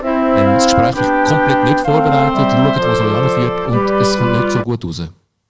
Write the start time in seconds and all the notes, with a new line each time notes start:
0.00 C4 E4 E5
0.45 F5
0.93 B3 D4 G4 G5
1.83 A3 C4 C5 F5
2.33 G3 E5
2.76 F3 A4 D5
3.72 G3 G4 B4
4.17 F4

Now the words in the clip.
ähm, das Gespräch vielleicht komplett nicht vorbereitet, schaut, wo es euch anführt und es kommt nicht so gut raus.